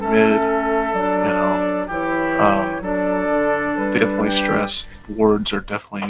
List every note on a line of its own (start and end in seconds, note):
0.00 0.93 A3
0.00 0.94 C#4
0.00 1.87 A4
0.00 0.93 E5
0.93 1.87 F#3
0.93 1.89 D4
0.93 1.87 D5
1.87 2.80 E3
1.87 2.81 E4
1.87 2.81 G4
1.87 2.83 C#5
2.80 3.27 F#3
2.80 4.69 D4
2.80 4.23 A4
2.80 3.77 D5
3.30 3.76 D3
3.76 4.70 G3
3.76 4.70 B4
4.25 4.72 G4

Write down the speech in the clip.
mid. You know, um, definitely stress wards are definitely